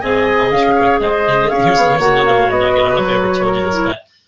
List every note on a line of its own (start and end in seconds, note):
0.00 0.51 C4
0.00 1.98 G#4
0.00 0.74 D#5
0.00 0.49 G#5
0.50 1.00 C#4
0.50 0.99 F5
0.75 1.00 C#5
1.00 1.49 G#3
1.00 1.50 C5
1.00 1.49 D#5
1.49 1.75 C#4
1.49 2.72 C#5
1.49 1.98 F5
1.76 1.98 B3
1.98 2.48 A#3
1.98 3.70 F#4
1.98 2.23 F#5
2.25 2.49 F5
2.49 2.98 B3
2.49 2.97 D#5
2.72 3.45 B4
2.97 3.92 F#3
2.97 3.92 C#5
3.46 3.92 A#4
3.72 3.92 E4